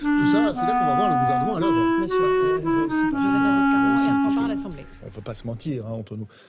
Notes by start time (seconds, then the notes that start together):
0.00 D4
0.52 B3
1.57 E4
2.06 F#4
2.62 E4
2.86 D#4
3.11 C#4